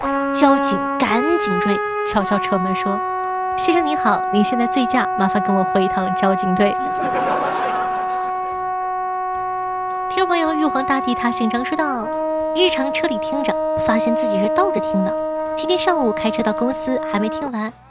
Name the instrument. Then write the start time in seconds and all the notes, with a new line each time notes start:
trombone
0.01 C#4
1.07 G#4
2.18 F#4
12.00 D#4